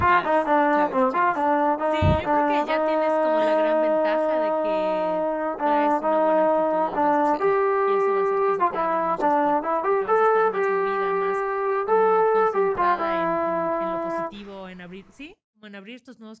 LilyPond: \new Staff \with { instrumentName = "trombone" } { \time 4/4 \tempo 4 = 134 f'8 dis'8 d'4 c'8 f'8 d'4 | dis'4 d'4 dis'2~ | dis'1~ | dis'8 d'4 dis'2 d'8~ |
d'8 g'2~ g'8. f'16 e'8~ | e'8 d'4 e'8 g'8 a'4 g'8~ | g'2~ g'8 a'4. | g'8 f'8 e'2. | }